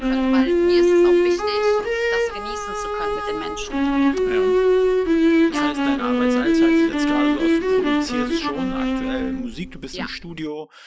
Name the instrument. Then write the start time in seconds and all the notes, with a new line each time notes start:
viola
0.00 C4
0.46 F4
1.38 G#4
1.85 A#4
2.30 G#4
3.71 C#4
4.13 F#4
5.06 E4
5.52 D4
5.74 C#4
5.99 B3
6.44 E4
6.92 D4
7.39 E4
7.61 F#4
7.83 D4
8.08 B3
8.30 E4
8.41 D4
8.53 C4